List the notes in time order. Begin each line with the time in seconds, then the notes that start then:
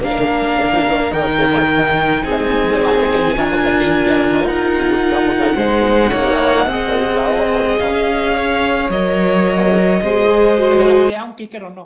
0.00 A#3 D4 A#4 F5
1.10 D#3 D#4 G5
2.23 C4 G#4 G#5
3.34 D4 F4 A#4
4.44 D#4 F#5
5.55 G#3 D#4 C5
6.10 A#3 C#5
6.66 C4 G#4 D#5
7.79 C#4 F5
8.36 C#5
8.89 F#3 A#4 D#5
10.01 G#3 G#4 C5
10.58 F#4